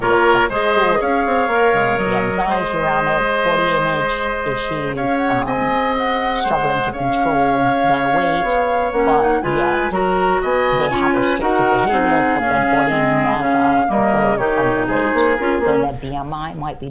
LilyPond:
<<
  \new Staff \with { instrumentName = "flute" } { \time 4/4 \tempo 4 = 121 cis''4 dis''4 f''2 | dis''1~ | dis''2 f''8 fis''8 gis''4 | fis''2 f''2~ |
f''2 fis''4 gis''4 | ais''4 gis''2 fis''4~ | fis''4 f''4 dis''4 f''4 | dis''4 cis''4 c''4 ais'8 c''16 cis''16 | }
  \new Staff \with { instrumentName = "oboe" } { \time 4/4 ais'4 c''4 cis''2~ | cis''4 c''2.~ | c''2 cis''4 dis''4~ | dis''4 c''4 cis''2~ |
cis''2. b'4 | ais'4 dis''4 cis''8 b'8 ais'4 | gis'1 | ais'4 g'4 gis'2 | }
  \new Staff \with { instrumentName = "clarinet" } { \time 4/4 f'4 gis'2 ais'4~ | ais'4 gis'2.~ | gis'1~ | gis'1~ |
gis'2 cis'8 dis'8 f'4 | fis'2 f'4 fis'4 | dis'4 cis'4 c'4 cis'4 | ais4 dis'2 f'8 cis'8 | }
  \new Staff \with { instrumentName = "bassoon" } { \time 4/4 ais4 gis4 cis'8 c'8 ais8 gis8 | fis4 gis2.~ | gis2 cis'4 c'4~ | c'4 gis4 cis'2~ |
cis'4 b4 ais4 gis4 | fis4 b4 cis'4 dis'4 | c'4 cis'4 gis4 cis4 | g4 dis4 gis8 ais8 cis'8 ais8 | }
>>